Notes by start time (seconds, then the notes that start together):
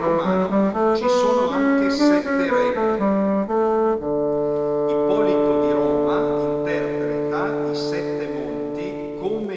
0.00 E3
0.24 F#3
0.50 G3
0.73 A3
1.00 B3
1.49 C#4
1.97 D4
2.24 C#4
2.48 B3
2.75 A3
2.98 G3
3.47 A3
4.00 D3